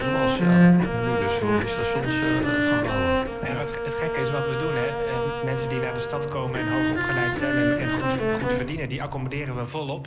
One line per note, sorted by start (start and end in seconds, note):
0.00 0.39 C4
0.39 0.80 F3
0.84 1.41 A#3
1.41 1.62 G#3
1.62 2.03 A#3
2.04 2.43 D#4
2.43 2.84 D4
2.88 3.26 C4
3.26 6.55 A#3
6.57 6.95 D#4
6.95 7.36 F4
7.39 7.80 D4
7.82 8.00 D#4
8.00 8.19 C4
8.19 8.39 A3
8.42 8.63 B3